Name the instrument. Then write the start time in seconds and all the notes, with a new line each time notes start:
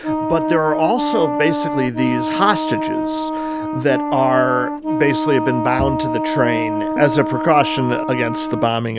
saxophone
0.00 D#4
0.92 D4
1.91 D#4
3.84 D4
4.79 D#4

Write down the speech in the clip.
But there are also basically these hostages that are basically have been bound to the train as a precaution against the bombing